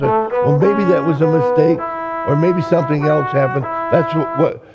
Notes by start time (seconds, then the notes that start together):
0.01 A3
0.30 B3
0.62 C#4
1.19 B3
1.78 E4
3.01 F#4
3.62 E4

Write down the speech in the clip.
that well maybe that was a mistake or maybe something else happened that's what, what